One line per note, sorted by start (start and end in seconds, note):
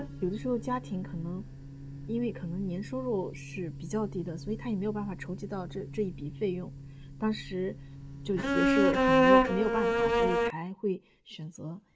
0.00 8.42 C#3
8.43 8.94 C#4
8.94 9.45 C4
9.45 10.50 A#3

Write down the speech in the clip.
有的时候家庭可能因为可能年收入是比较低的，所以他也没有办法筹集到这这一笔费用。当时。就也是很没有没有办法，所以才会选择